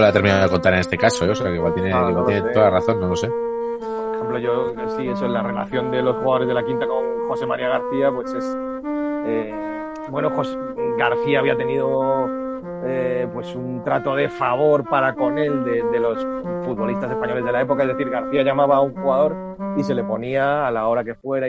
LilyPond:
\new Staff \with { instrumentName = "bassoon" } { \time 4/4 \tempo 4 = 95 c'4. b8 c'8 ais8 a4 | ais2 a4 ais8 a8 | g4 a4 ais2 | b4 c'4 d'4 dis'4 |
c'4 ais2 c'4 | f2 f'4. e'8 | d'8 c'8 ais8 c'8 f8 g8 a8 b8 | c'2 fis4 g4 | }